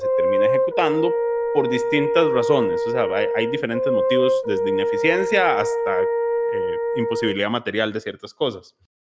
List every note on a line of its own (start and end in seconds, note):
0.00 0.71 C5
0.71 3.67 A#4
3.71 4.43 C5
4.43 7.40 A#4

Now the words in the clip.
se termina ejecutando por distintas razones. O sea, hay, diferentes motivos, desde ineficiencia hasta eh, imposibilidad material de ciertas cosas.